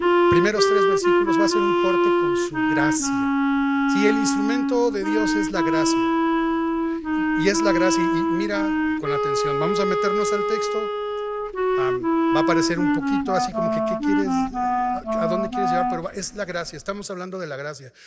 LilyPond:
\new Staff \with { instrumentName = "clarinet" } { \time 4/4 \tempo 4 = 120 f'4 g'4 f'8 e'8 f'4~ | f'4 dis'4 cis'2~ | cis'2 dis'4 e'4~ | e'2 dis'4 e'4~ |
e'4 dis'4 gis'2~ | gis'2. fis'4 | e'4. d'8 cis'8 b8 a4 | d'8 c'8 b4 a4 b4 | }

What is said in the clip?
primeros tres versículos va a ser un corte con su gracia. Si el instrumento de Dios es la gracia. Y es la gracia. Y mira con atención, vamos a meternos al texto. va a parecer un poquito así como que, ¿qué quieres? ¿A dónde quieres llevar? Pero es la gracia. Estamos hablando de la gracia.